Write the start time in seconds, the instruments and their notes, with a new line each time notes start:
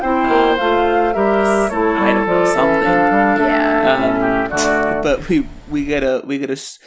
0.00 bassoon C4, clarinet E4, oboe C5, flute G5
0.28 bassoon A#3
0.56 bassoon A3, clarinet F4, flute F5
1.13 bassoon G3, clarinet G4, oboe A#4, flute E5
1.68 bassoon A3, clarinet E4, oboe A4, flute C#5
1.97 bassoon G3
2.26 bassoon F3, clarinet F4, flute D5
2.54 bassoon E3, clarinet C#4, flute E5
2.81 bassoon F3, clarinet D4, flute F5
3.10 bassoon G3
3.37 bassoon A3, flute E5
3.92 bassoon A2, clarinet C#4
4.20 oboe G4
4.49 bassoon D3, clarinet A3, oboe F#4, flute D5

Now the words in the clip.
Um, I don't know something. Yeah. Um, but we we get a we get a,